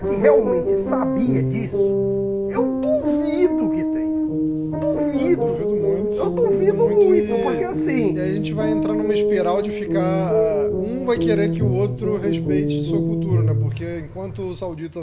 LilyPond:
\new Staff \with { instrumentName = "tuba" } { \time 4/4 \tempo 4 = 140 g8 a8 b8 g8 c'4 c4 | g2 c'4 d'4 | dis'2 dis4 dis'8 d'8 | c'8 ais8 gis8 g8 gis8 f8 g4 |
gis4 ais4 dis2 | dis'4 gis2 e4 | a8 gis8 fis4 e4 b,4 | fis8 e8 d4 e4 a,4 | }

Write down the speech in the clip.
que realmente sabia disso? Eu duvido que tenha. Duvido. Eu duvido muito. Eu duvido, duvido muito, muito e... porque assim. E aí a gente vai entrar numa espiral de ficar. Uh, um vai querer que o outro respeite sua cultura, né? Porque enquanto o saudita